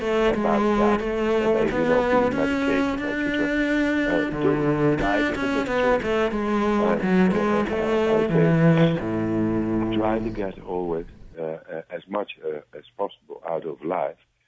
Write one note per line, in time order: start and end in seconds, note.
0.00 0.33 A3
0.34 0.99 G#3
0.99 1.66 A3
1.71 2.32 B3
2.32 2.98 C#4
2.98 4.32 D4
4.32 4.98 D3
5.01 5.34 D4
5.35 5.66 C#4
5.66 6.00 B3
6.02 6.31 A3
6.31 6.97 G#3
7.02 7.31 F#3
7.31 7.64 G#3
7.69 8.29 A3
8.29 8.95 E3
9.00 10.33 A2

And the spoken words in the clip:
about that, about, you know, being meditative, etc uh, do, life is a mystery. And uh, uh, I say, try to get always uh, as much uh, as possible out of life,